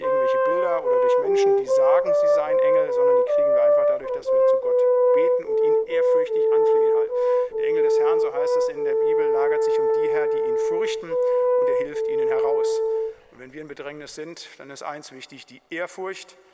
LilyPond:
\new Staff \with { instrumentName = "horn" } { \time 4/4 \tempo 4 = 146 c''2 b'4 g'4 | c''4 d''4 c''4 b'4 | d''4.~ d''16 c''16 b'16 c''4 b'8.~ | b'4~ b'16 a'4 b'4 a'8.~ |
a'4~ a'16 b'4 a'4.~ a'16~ | a'16 b'4 a'2~ a'8.~ | a'2. b'4~ | b'4 a'2. | }